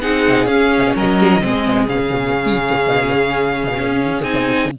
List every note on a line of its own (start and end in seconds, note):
0.00 0.45 C4
0.00 0.47 D#4
0.00 0.95 G#4
0.00 0.46 F#5
0.45 0.93 C#4
0.45 1.40 C#4
0.45 0.94 F5
0.95 1.42 F#3
0.95 1.43 A#4
0.95 1.88 D#5
1.40 1.88 G#3
1.40 1.87 C4
1.40 4.71 G#4
1.88 3.77 C#3
1.88 4.24 C#4
1.88 4.23 F5
3.78 4.22 C#4
4.22 4.69 C4
4.22 4.71 D#4
4.22 4.70 G#5